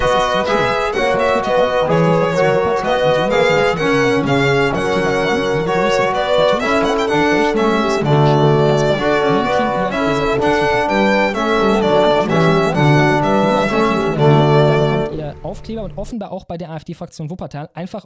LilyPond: <<
  \new Staff \with { instrumentName = "violin" } { \time 4/4 \tempo 4 = 127 dis''4 e''4 fis''8 e''8 dis''4 | cis''2 dis''4 f''4 | fis''4 f''4 fis''2 | cis''4 d''4 e''8 fis''16 g''16 fis''4 |
e''4 d''2.~ | d''4 e''4 fis''4 g''4 | e''4 d''4 e''4 fis''4 | e''2 d''2 | }
  \new Staff \with { instrumentName = "horn" } { \time 4/4 b'2 cis''4 b'4~ | b'4 ais'4 b'2 | ais'4 gis'4 ais'2~ | ais'4 b'4 a'2~ |
a'8 g'8 fis'2 a'4 | b'4 a'2 b'4 | a'2 g'4 fis'4 | b'4 a'8 g'8 fis'2 | }
  \new Staff \with { instrumentName = "trombone" } { \time 4/4 fis'4 gis'4 fis'2 | gis'4 fis'2 gis'4 | cis'1 | fis'2 e'4 d'4 |
cis'4 a2 fis'4~ | fis'4 e'4 d'2 | cis'4 d'4 cis'4 d'4~ | d'4 cis'4 a2 | }
  \new Staff \with { instrumentName = "double bass" } { \time 4/4 b4 gis4 ais4 b4 | e4 fis4 b4 ais8 gis8 | cis'4 cis4 fis2~ | fis4 b4 cis'4 d'4 |
a4 d2 d'8 cis'8 | b4 cis'4 d'4 g4 | a8 g8 fis4 e4 d4 | g4 a4 d2 | }
>>